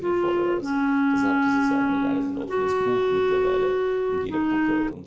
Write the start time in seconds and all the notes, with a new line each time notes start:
0.00 F4
0.61 C#4
2.48 F#4
4.28 D#4